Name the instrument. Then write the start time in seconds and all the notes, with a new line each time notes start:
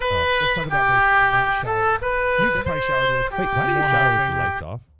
oboe
0.00 B4
0.70 G4
1.65 A4
2.01 B4
2.64 C5
3.31 G4